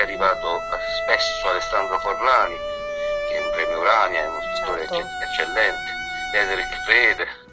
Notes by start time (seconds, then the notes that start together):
0.00 E5
2.40 D5
4.00 E5
4.79 F#5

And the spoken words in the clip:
arrivato spesso Alessandro Forlani, che è un premio Urania, è uno scrittore certo. eccellente, Ederic Fede,